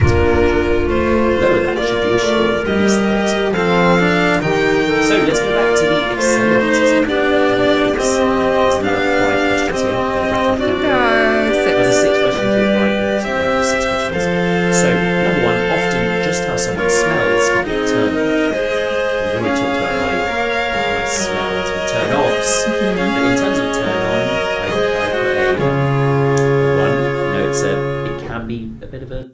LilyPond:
<<
  \new Staff \with { instrumentName = "violin" } { \time 4/4 \tempo 4 = 68 ais'4 c''4 d''4 dis''4 | f''4 g''4 d''4 c''4 | d''4 dis''4 f''4 dis''4 | d''2. e''4 |
f''2. cis''4 | dis''2 f''2 | dis''2 f''8 dis''4.~ | dis''4 cis''2. | }
  \new Staff \with { instrumentName = "clarinet" } { \time 4/4 f'2 ais'2 | a'4 g'8 a'8 ais'4 c''4 | g'1 | fis'4 g'4 b'4 c''4~ |
c''2. ais'4 | gis'8 ais'8 c''4 cis''2~ | cis''4 c''4 cis''2 | c''4 gis'2. | }
  \new Staff \with { instrumentName = "cello" } { \time 4/4 d'4 f'2 g'4 | c'8 d'8 dis'4 f'4. dis'8 | d'4 c'4 d'4 c'4 | d'2 g'2 |
a'2. f'4 | dis'4 gis'2 ais'4~ | ais'4 gis'2 ais'4 | gis'8 fis'8 f'2. | }
  \new Staff \with { instrumentName = "double bass" } { \time 4/4 ais4 a4 ais8 a8 g4 | f4 dis4 ais4 a4 | b4 c'4 b4 c'4~ | c'4 b4 g4 c'4 |
f2. ais4 | c'4 gis4 cis'8 c'8 ais8 gis8 | fis4 gis4 cis'4 fis4 | gis4 cis2. | }
>>